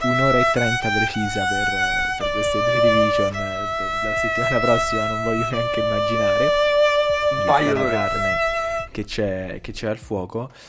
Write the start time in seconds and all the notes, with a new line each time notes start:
0.00 E5
0.56 F#5
0.81 G5
1.13 F#5
2.20 D5
3.33 E5
5.53 D5
7.76 E5